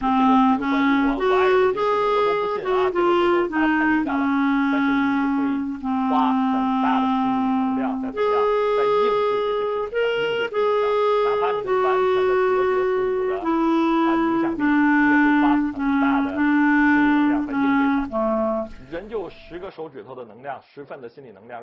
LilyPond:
\new Staff \with { instrumentName = "clarinet" } { \time 4/4 \tempo 4 = 103 c'4 cis'4 fis'4 gis'4~ | gis'8 fis'8 f'4 dis'4 cis'4~ | cis'2 c'2~ | c'2 gis'2~ |
gis'4 ais'4 gis'2 | fis'2. e'4~ | e'4 d'2 cis'4 | d'2 cis'4 a4 | }